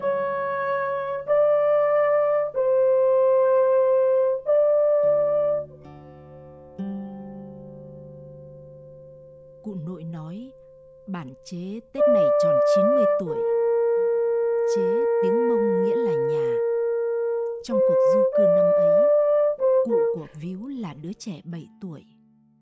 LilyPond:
\new Staff \with { instrumentName = "horn" } { \time 4/4 \tempo 4 = 95 cis''2 d''2 | c''2. d''4~ | d''4 c''2.~ | c''1~ |
c''2. d''4~ | d''4 ais'2.~ | ais'1 | c''4 d''2 c''8 ais'8 | }